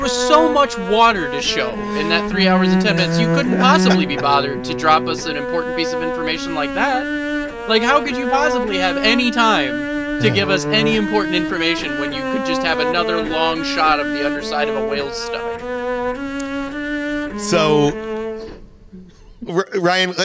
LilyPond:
\new Staff \with { instrumentName = "cello" } { \time 4/4 \tempo 4 = 104 b4 ais4 b8 a8 gis4 | fis4 e4 fis4 b,4~ | b,4 b2 cis'4 | d'4 ais4 b4 cis'4 |
d'2 d4 dis'4 | e'8 d'8 c'4 b8 a8 b8 cis'8 | d'4 a4 ais4 b4 | cis'4 d'4 gis4 a4 | }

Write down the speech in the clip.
was so much water to show in that three hours and ten minutes. You couldn't possibly be bothered to drop us an important piece of information like that. Like, how could you possibly have any time to give us any important information when you could just have another long shot of the underside of a whale's stomach? So, Ryan,